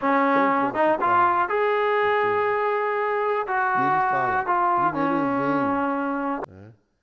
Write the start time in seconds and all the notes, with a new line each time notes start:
0.01 C#4
0.73 D#4
1.00 F4
1.48 G#4
3.47 F#4
4.46 F4
4.93 C#4